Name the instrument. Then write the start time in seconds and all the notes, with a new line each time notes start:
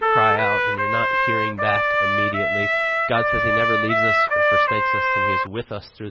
trumpet
0.01 A4
0.37 B4
0.77 C5
1.58 D5
2.33 E5
3.14 D5
3.88 E5
4.30 D5
4.67 C5